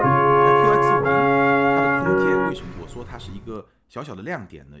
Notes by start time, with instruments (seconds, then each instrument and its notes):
0.00 tuba C#3, trombone F4, horn G#4, trumpet C#5
1.03 trombone C#4, trumpet F5
2.04 tuba F#3, horn F#4, trumpet A#4